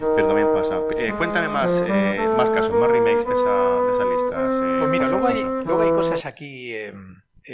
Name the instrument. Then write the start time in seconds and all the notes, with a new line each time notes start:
bassoon
0.00 D#3
1.07 G#3
1.61 F3
1.87 G3
2.16 A3
2.70 A#3
3.24 B3
4.34 C4
5.64 E3